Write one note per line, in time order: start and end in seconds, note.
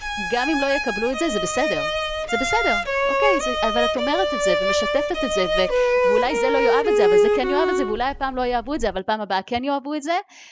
0.00 1.12 G#5
1.12 2.27 D#5
2.28 2.85 F5
2.85 3.39 C#5
3.39 3.97 D#5
3.97 5.12 D5
5.14 5.69 D#5
5.69 6.26 B4
6.29 6.84 A#4
6.84 7.41 G#4
7.41 7.98 F#4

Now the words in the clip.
גם אם לא יקבלו את זה, זה בסדר. זה בסדר, אוקיי, זה, אבל את אומרת את זה ומשתפת את זה ו, ואולי זה לא יאהב את זה אבל זה כן יאהב את זה ואולי הפעם לא יאהבו את זה אבל פעם הבאה כן יאהבו את זה